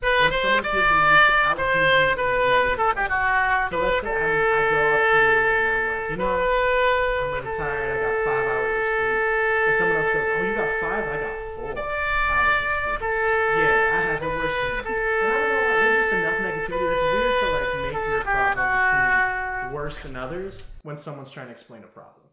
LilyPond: \new Staff \with { instrumentName = "oboe" } { \time 4/4 \tempo 4 = 97 b'8 c''8 d''4. c''4 b'8~ | b'8 a'16 g'16 fis'4 b'8 a'4.~ | a'2 b'2 | a'1~ |
a'2. d''4~ | d''4 a'2 b'4 | a'2. b'4~ | b'4 a'8 g'8 fis'2 | }